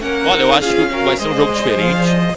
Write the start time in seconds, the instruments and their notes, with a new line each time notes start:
0.00 cello A#3, viola C#4, violin A#4 F#5
0.33 cello C4, viola D#4
0.60 cello C#4, viola F4, violin G#4 F5
0.91 viola F#4, violin A#4
1.17 cello G#3, viola G#4, violin C5 D#5
1.76 cello F3, violin F5
2.06 violin D#5